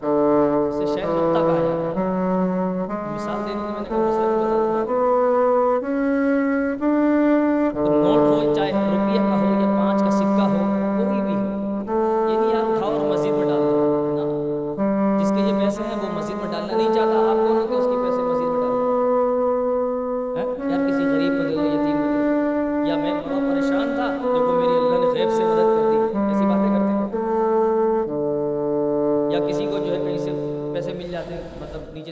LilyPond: \new Staff \with { instrumentName = "bassoon" } { \time 4/4 \tempo 4 = 62 d4 e4 fis4 gis4 | a4 b4 cis'4 d'4 | d4 g2.~ | g16 a4 d2 g8.~ |
g16 gis4 a4 b4.~ b16~ | b4~ b16 cis'4 d'4.~ d'16 | cis'4 b4 a4 g4 | a4 d2. | }